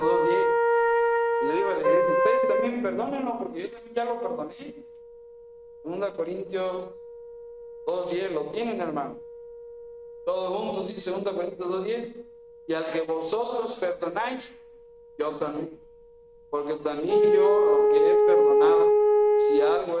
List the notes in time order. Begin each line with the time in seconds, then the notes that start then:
0.00 A#4
1.82 C5
2.74 A#4
17.08 G#4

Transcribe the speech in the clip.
2.10. Y le digo a la iglesia, ustedes también perdónenlo porque yo también ya lo perdoné. Segunda Corintios 2.10, lo tienen hermano. Todos juntos dice Segunda Corintios 2.10. Y al que vosotros perdonáis, yo también. Porque también yo lo que he perdonado, si algo